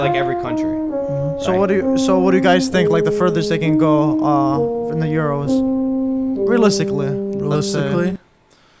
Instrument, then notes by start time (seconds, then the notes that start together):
tuba
0.02 F4
0.46 D#4
0.89 C#4
1.80 C4
2.72 G#3
3.63 D#4
4.53 A#3
5.45 C4
6.35 G3